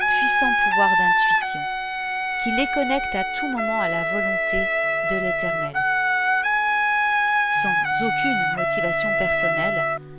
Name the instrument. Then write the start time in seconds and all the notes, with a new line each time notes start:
trumpet
0.00 G#5
0.71 A5
1.41 F#5
3.57 E5
5.73 F#5
6.43 G#5
7.84 F#5
8.57 E5